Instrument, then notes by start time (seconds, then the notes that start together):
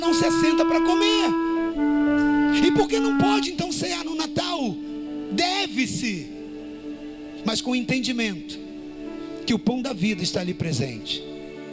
clarinet
0.00 E4
1.73 D4
2.87 C#4
3.45 D4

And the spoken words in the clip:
não se assenta para comer. E por que não pode então cear no Natal? Deve-se, mas com entendimento que o pão da vida está ali presente.